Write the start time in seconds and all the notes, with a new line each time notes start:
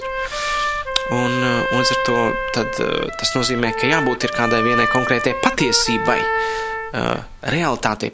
0.00 C5
0.30 D5
0.85 C5
3.07 E5
3.62 A4
4.20 D5
5.28 C5
5.57 A#4
5.85 A4